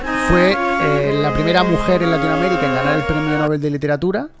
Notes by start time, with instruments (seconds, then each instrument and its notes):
0.00 cello C4, clarinet D#4 G#5
0.06 viola D#5
0.50 cello C#4, clarinet F4 F5, viola C#5
0.77 clarinet F#4
1.02 cello G#3, clarinet G#4 D#5, viola C5
2.00 cello C#4, viola C#5, clarinet F5
2.50 cello C4
3.00 cello A#3, clarinet A#4
3.25 clarinet F#5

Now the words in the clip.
fue eh, la primera mujer en Latinoamérica en ganar el Premio Nobel de Literatura.